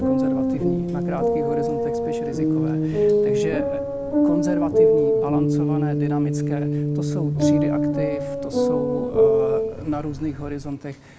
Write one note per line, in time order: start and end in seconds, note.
0.00 0.59 C4
0.59 1.18 F3
1.18 2.33 A#3
2.33 2.92 D#3
2.92 3.51 G#3
3.52 4.11 C#4
4.11 4.70 D4
4.72 5.27 A3
5.27 7.33 D3
7.39 7.92 D4
7.92 8.51 C#4
8.53 9.11 B3
9.13 9.72 A3